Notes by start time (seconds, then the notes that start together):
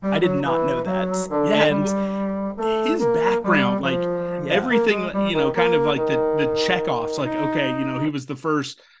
0.02 G3
0.21 F#3
0.43 E3
0.84 F#3
1.29 D3
1.68 G3
2.57 A3
2.98 A#3
3.43 G3
3.81 F3
4.69 A#3
4.88 G#3
5.13 G3
5.32 D#3
5.54 A#3
5.94 D#3
7.23 D#4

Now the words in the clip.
I did not know that. Yeah, and well, his background, like yeah. everything, you know, kind of like the the checkoffs. Like, okay, you know, he was the first